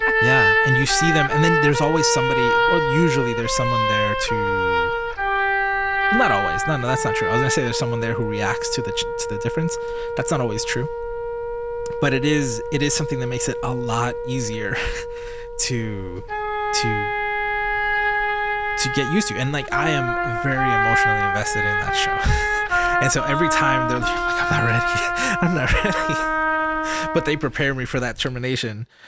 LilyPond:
\new Staff \with { instrumentName = "oboe" } { \time 4/4 \tempo 4 = 70 a'4 g'8 a'8 ais'2 | c''4 ais'4 g'2 | a'4 ais'2.~ | ais'1~ |
ais'2. gis'4~ | gis'2. f'4 | g'4 gis'8 g'8 gis'8 f'8 dis'4 | f'2 dis'2 | }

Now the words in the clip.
Yeah. And you see them and then there's always somebody well usually there's someone there to well not always. No no that's not true. I was gonna say there's someone there who reacts to the to the difference. That's not always true. But it is it is something that makes it a lot easier to to to get used to. And like i am very emotionally invested in that show. And so every time they're like, I'm like i'm not ready. I'm not ready. But they prepare me for that termination.